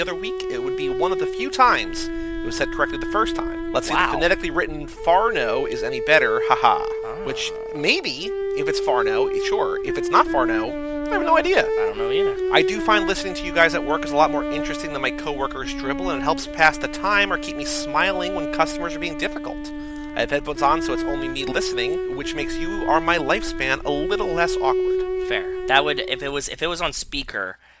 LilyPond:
\new Staff \with { instrumentName = "viola" } { \time 4/4 \tempo 4 = 73 fis'2 e'2~ | e'2 a'2~ | a'2 g'2 | f'8 e'8 d'4 a'8 g'8 fis'8 e'8 |
d'2. cis'4 | d'1~ | d'4 e'4 fis'4 e'4~ | e'4 fis'2. | }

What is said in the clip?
other week. It would be one of the few times it was said correctly the first time. Let's see if the phonetically written Farno is any better. Haha. Which maybe, if it's Farno, sure. If it's not Farno, I have no idea. I don't know either. I do find listening to you guys at work is a lot more interesting than my coworkers dribble, and it helps pass the time or keep me smiling when customers are being difficult. I have headphones on, so it's only me listening, which makes you or my lifespan a little less awkward. Fair. That would if it was if it was on speaker.